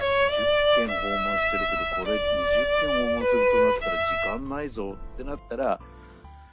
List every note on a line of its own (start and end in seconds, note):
0.00 0.29 C#5
0.29 0.87 D5
0.88 2.04 E5
2.04 3.20 D5
3.20 3.78 B4
3.80 4.39 E5